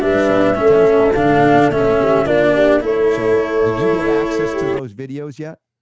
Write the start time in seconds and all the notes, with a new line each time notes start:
0.00 G3 D4 B4 E5
0.54 A3 C#4 A4
1.14 D3 D4 F5
1.70 A3 C#4 E5
1.99 G4
2.24 A#3 D4 F4 D5
2.54 G4
2.80 A3 E4 A4 C#5
4.52 G4